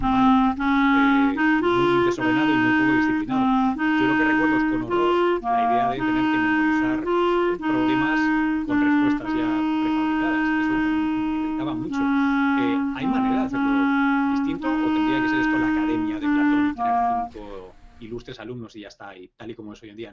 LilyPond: \new Staff \with { instrumentName = "clarinet" } { \time 4/4 \tempo 4 = 111 c'4 cis'4. dis'8 f'4 | dis'2 c'4 dis'4~ | dis'4 f'4 ais4 dis'4~ | dis'4 f'4 dis'2 |
d'4 dis'2.~ | dis'2 cis'2 | c'4 cis'2 dis'4~ | dis'2 d'4 ais4 | }